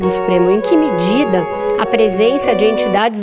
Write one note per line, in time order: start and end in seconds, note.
0.00 0.90 F#3
0.00 0.59 F#4
0.00 0.59 A#4
0.00 2.41 C#5
0.59 1.80 G#4
0.59 1.19 B4
0.90 1.20 F3
1.21 1.51 F#3
1.21 1.49 A#4
1.49 1.80 G#3
1.49 1.79 B4
1.79 2.10 A#3
1.79 2.98 F#4
1.79 2.69 C#5
2.10 2.41 F#3
2.41 2.98 B3
2.41 2.98 D5
2.71 2.98 B4